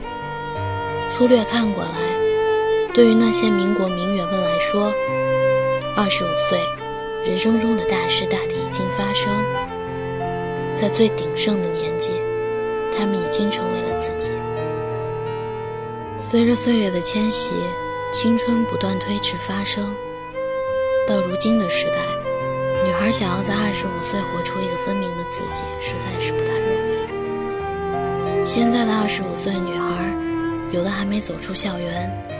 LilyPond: \new Staff \with { instrumentName = "violin" } { \time 4/4 \tempo 4 = 62 ais'2 a'4 f'4 | d''4 c''4 d''4 a'4~ | a'4 b'4 a'2~ | a'1~ |
a'4 b'2.~ | b'4 c''4 d''4 c''4 | b'2. a'4 | g'2~ g'8 f'8 e'4 | }